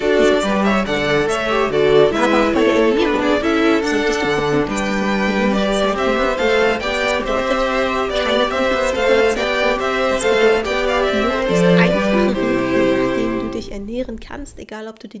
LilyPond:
<<
  \new Staff \with { instrumentName = "violin" } { \time 4/4 \tempo 4 = 141 d''4. e''8 fis''4 e''4 | d''4 e''4 cis''4 b'8 d''8 | e''4 fis''2 g''4~ | g''4 d''4 e''4 f''4 |
g''4 e''2 d''4 | e''4 f''4 g''4 e''4 | f''4 g''8 f''8 e''4 d''4~ | d''4 c''2. | }
  \new Staff \with { instrumentName = "violin" } { \time 4/4 a'4 b'8 cis''8 d''4 cis''4 | a'4 b'4 a'4. gis'8 | a'2. b'4~ | b'2 c''2 |
d''4 c''2 d''4 | c''2 d''4 c''4~ | c''4 d''4. c''4. | b'4 g'2. | }
  \new Staff \with { instrumentName = "viola" } { \time 4/4 fis'4 g'4 a'4. g'8 | fis'4 e'2 d'4 | e'4 d'2.~ | d'4 g'2 a'4 |
g'1~ | g'4 a'4 g'2 | a'4 g'4. a'16 ais'16 a'4 | g'8 f'8 e'2. | }
  \new Staff \with { instrumentName = "cello" } { \time 4/4 d'4 g4 d4 a4 | d4 gis4 a4 b4 | cis'4 d'4 d4 g4~ | g2 c'8 b8 a4 |
b4 c'2 b4 | c'8 b8 a4 b4 c'4 | a4 b4 c'4 f4 | g4 c2. | }
>>